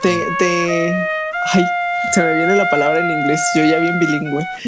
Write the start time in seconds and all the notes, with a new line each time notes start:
0.00 C#5
0.67 D#5
1.32 F5
4.25 F#5